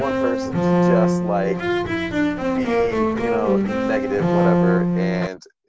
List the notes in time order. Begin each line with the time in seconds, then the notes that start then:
0.00 C4
0.53 F3
1.59 F4
1.86 E4
2.11 D4
2.37 C4
2.64 A#3
2.90 A3
3.18 A#3
3.44 G3
3.67 C4
4.20 F3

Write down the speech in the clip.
one person to just like be you know negative whatever and